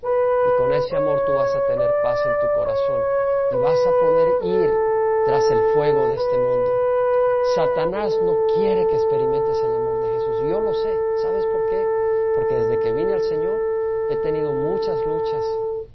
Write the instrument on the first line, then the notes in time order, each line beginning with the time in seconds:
horn
0.02 B4
0.90 C#5
1.76 D5
2.65 C#5
3.52 B4
4.40 A4
6.16 B4
7.93 A4